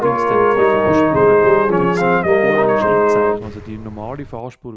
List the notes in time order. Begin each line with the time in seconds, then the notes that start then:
0.00 A#3 F4 A#4 C#5
0.28 G#3
0.56 G3 D#4
0.86 D#3
1.11 G#3 G#4 C5
1.44 G3
1.68 F3 C#4 C#5
1.96 C4 F5
2.23 G3 A#3 A#4 D#5
2.56 D#4
2.67 C#5
2.81 G#3 G#4 C5